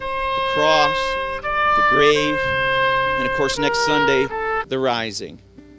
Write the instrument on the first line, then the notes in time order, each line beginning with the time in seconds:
oboe
0.00 C5
1.43 D5
2.14 C5
3.56 A#4
4.29 A4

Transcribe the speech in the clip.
the cross, the grave, and of course, next Sunday, the rising.